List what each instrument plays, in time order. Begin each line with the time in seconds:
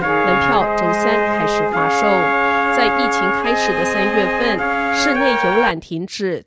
0.00 cello D#3, saxophone G#4, trumpet C#5 F5
0.27 cello C#3
0.57 cello G#3, trumpet C5 D#5
1.72 cello C#4, trumpet C#5 F5
3.42 cello C4, trumpet D#5 G#5
4.57 cello C#4, trumpet C#5 F5
5.15 cello A#3, saxophone A#4, trumpet G5